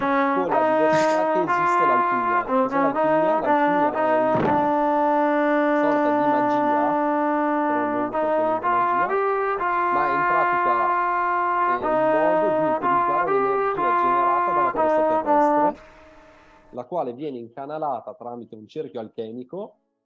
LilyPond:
\new Staff \with { instrumentName = "trombone" } { \time 4/4 \tempo 4 = 122 cis'4 dis'2 f'4~ | f'4 c'8 cis'8 dis'4 d'4 | dis'4 d'2.~ | d'1~ |
d'8 dis'4 f'4 g'4 f'8~ | f'1 | dis'2 f'4 g'4 | f'2 dis'4 d'4 | }